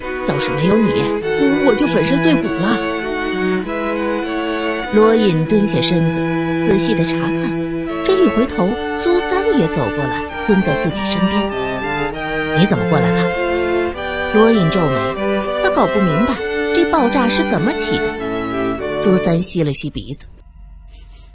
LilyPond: <<
  \new Staff \with { instrumentName = "violin" } { \time 4/4 \tempo 4 = 99 b'2 fis''4 gis''4 | fis''2 e''8 fis''4.~ | fis''4 gis''2.~ | gis''4 e''4 fis''2 |
a''4 g''4 ais''4 a''4 | g''4 f''2 g''4 | e''4 d''4 e''4 fis''4 | g''4 fis''4 e''4 d''4 | }
  \new Staff \with { instrumentName = "violin" } { \time 4/4 fis'4 gis'4 a'8 b'4. | cis''4 fis'4 b'4 cis''4 | b'1~ | b'4 cis''4 a'2~ |
a'4 ais'8 c''8 d''4 dis''8 f''8 | dis''4 c''2 d''4~ | d''8 c''8 b'8 d''8 c''8 b'8 a'4 | b'4 a'4. g'8 fis'4 | }
  \new Staff \with { instrumentName = "viola" } { \time 4/4 dis'4. e'8 fis'4 e'4~ | e'4 dis'4 e'2 | dis'4 e'2.~ | e'2 d'2~ |
d'2 g'4.~ g'16 gis'16 | ais'4 a'4 f'4 g'4~ | g'2. d'4~ | d'2 cis'4 a4 | }
  \new Staff \with { instrumentName = "cello" } { \time 4/4 b8 ais8 gis4 dis4 e4 | a4. fis8 gis4 a4 | b4 e2.~ | e4 a4 d'2~ |
d'4 ais8 a8 g4 c8 d8 | dis4 f4 a4 b4 | c'4 g8 b8 c'4 d'4 | g4 a4 a,4 d4 | }
>>